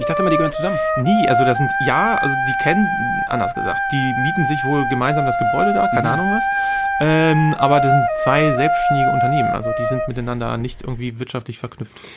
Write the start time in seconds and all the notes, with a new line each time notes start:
0.00 D5
0.52 D#5
1.03 F5
1.53 G5
3.28 F5
3.54 G5
5.02 F5
6.03 G5
7.05 G#5
7.57 F5
8.07 D#5
8.56 F5
9.60 D#5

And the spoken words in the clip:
Ich dachte mal, die gehören zusammen. Nie, also das sind, ja, also die kennen, anders gesagt, die mieten sich wohl gemeinsam das Gebäude da, Mhm. keine Ahnung was. Ähm, aber das sind zwei selbstständige Unternehmen, also die sind miteinander nicht irgendwie wirtschaftlich verknüpft.